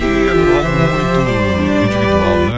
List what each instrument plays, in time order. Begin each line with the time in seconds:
0.00 cello C3, viola E4, violin G4 E5
0.31 cello D3, viola F4
0.61 cello E3, viola G4, violin C5
0.94 cello F3
1.26 cello G3, violin D5
1.57 viola D4
1.88 viola G4, violin B4
2.22 viola F4